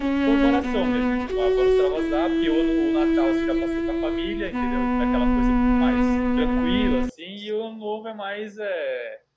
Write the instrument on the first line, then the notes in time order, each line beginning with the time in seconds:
viola
0.00 C#4
0.63 B3
1.28 F#4
1.96 E4
4.52 B3